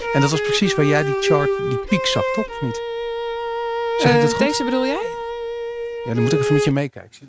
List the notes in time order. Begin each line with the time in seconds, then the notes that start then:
0.00 A#4
0.31 G#4
0.62 G4
1.87 C5
2.47 A#4
6.14 G#4